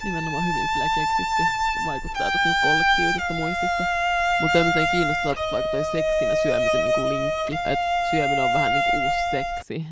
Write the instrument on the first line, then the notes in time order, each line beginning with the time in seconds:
violin
0.00 A5
2.14 G5
3.18 F5
5.36 D#5
7.51 F5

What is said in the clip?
Nimenomaan hyvin sillä keksitty. Vaikuttaa tuossa niinku kollektiivisessa muistissa. Mutta tämmöisen kiinnostavaa vaikka toi seksin ja syömisen niinku linkki, että syöminen on vähän niinku uusi seksi.